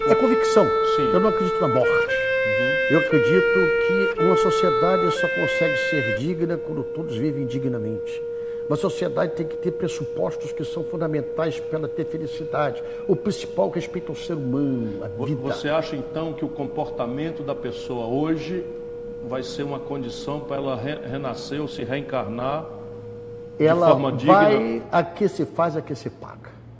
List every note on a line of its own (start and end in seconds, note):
0.00 1.81 A4
1.81 2.07 A#4
2.07 3.10 C5
3.10 4.13 A#4
4.16 5.15 A4
5.15 6.19 C5
6.19 24.81 A#4